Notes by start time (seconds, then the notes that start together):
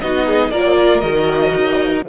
0.00 B3 D#4 F#4 D#5
0.26 G#4
0.51 A#3 F4 A#4 D5
1.00 D#3 F#4 D#5
1.54 D#4